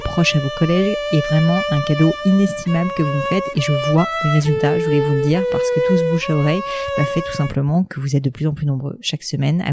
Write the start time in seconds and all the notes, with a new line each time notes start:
0.00 D5
2.67 C#5
3.57 D5
3.97 E5
4.44 A4
5.32 B4
6.20 C#5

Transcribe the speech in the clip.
proches, à vos collègues est vraiment un cadeau inestimable que vous me faites et je vois les résultats. Je voulais vous le dire parce que tout se bouche à oreille, bah, fait tout simplement que vous êtes de plus en plus nombreux chaque semaine à